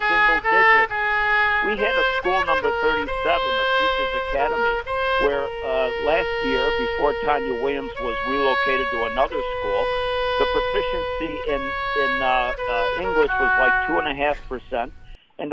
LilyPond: \new Staff \with { instrumentName = "oboe" } { \time 4/4 \tempo 4 = 136 gis'4 a'4 gis'2 | c''4 cis''8 c''8 ais'4 c''4~ | c''2 ais'4 c''4 | ais'1~ |
ais'2 cis''2~ | cis''4 b'2.~ | b'2 cis''2~ | cis''8 b'4 ais'8 fis'2 | }